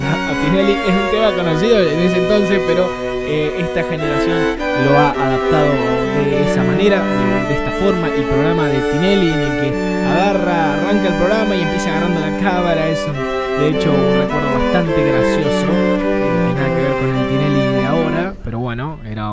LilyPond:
<<
  \new Staff \with { instrumentName = "violin" } { \time 4/4 \tempo 4 = 105 fis''4 f''4 dis''2~ | dis''2. e''8 fis''8 | g''4 e''2 d''8 e''8~ | e''2. fis''4~ |
fis''4 a''4 g''2~ | g''2 d''4 e''4 | d''4 e''8 d''8 c''4 d''8 c''8 | b'4 c''4 d''2 | }
  \new Staff \with { instrumentName = "violin" } { \time 4/4 ais'8 b'8 cis''4. b'4.~ | b'2. a'4 | b'4 g'4 a'2 | b'4 a'2.~ |
a'2 b'2~ | b'2. g'4 | a'4 b'4 a'2 | g'2.~ g'8 f'8 | }
  \new Staff \with { instrumentName = "viola" } { \time 4/4 cis'4. fis'2~ fis'8~ | fis'2. e'4 | d'4 c'2 d'4~ | d'2 cis'4 d'4~ |
d'1~ | d'2. c'4~ | c'4 b4 e'4 d'4~ | d'4 c'2 b4 | }
  \new Staff \with { instrumentName = "cello" } { \time 4/4 fis8 gis8 ais4 b4 b,4~ | b,2 b4 c'4 | b4 c'8 b8 a8 g8 fis4 | g4 a2 d'4~ |
d'4 fis4 g2~ | g2. c'4 | fis4 gis4 a8 g8 fis4 | g8 f8 e8 c8 g2 | }
>>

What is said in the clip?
a, Tinelli. Es un tema conocido en ese entonces, pero eh, esta generación lo ha adaptado de esa manera, de, de, esta forma. El programa de Tinelli en el que agarra, arranca el programa y empieza agarrando la cámara. Es un, de hecho, un recuerdo bastante gracioso. Eh, que nada que ver con el Tinelli de ahora, pero bueno, era